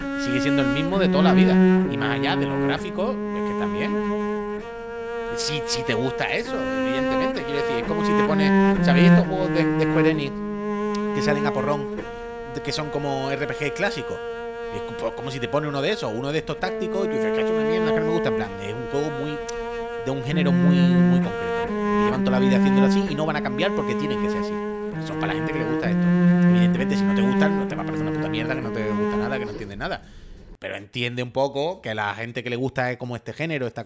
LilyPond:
\new Staff \with { instrumentName = "cello" } { \time 4/4 \tempo 4 = 65 cis'4 fis4 cis4 gis4~ | gis4 ais2 c'4 | ais8 gis8 g8 f8 dis4 gis4~ | gis4 ais2.~ |
ais2 a2 | ais2 f4 ais8 gis8 | g4 gis2 dis4 | f4 g4 dis4 gis4 | }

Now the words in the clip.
Y sigue siendo el mismo de toda la vida. Y más allá de los gráficos, es que también. Si, si te gusta eso, evidentemente. Quiero decir, es como si te pones. ¿Sabéis estos juegos de, de Square Enix que salen a porrón? que son como RPG clásicos. Y es como si te pone uno de esos, uno de estos tácticos, y tú dices que es una mierda, que no me gusta. En plan, es un juego muy. de un género muy, muy concreto. Y que llevan toda la vida haciéndolo así y no van a cambiar porque tienen que ser así. Porque son para la gente que le gusta esto. Evidentemente, si no te gustan, te va a parecer una puta mierda, que no te gusta nada, que no entiendes nada. Pero entiende un poco que la gente que le gusta es como este género, esta